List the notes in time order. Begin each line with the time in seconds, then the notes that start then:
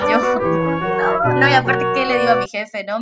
0.00 B3 D4 C#5 D5
0.21 F#4 B4
0.39 E3 G4 C#5
0.64 C#4
0.81 F#3 F#4 A#4
1.04 E4
1.22 B2 D4 F#4 B4
1.64 F#3 F#4 A#4 C#5
2.05 B3 B4 D5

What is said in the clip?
Yo, no, no, y aparte, ¿qué le digo a mi jefe, no?